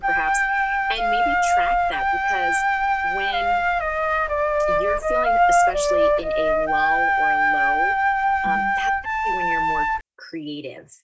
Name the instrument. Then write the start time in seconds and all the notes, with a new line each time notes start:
flute
0.02 G5
0.97 F5
1.92 G5
3.32 F5
3.80 D#5
4.28 D5
5.01 D#5
5.24 F5
5.72 D5
6.22 D#5
6.66 G5
9.03 A5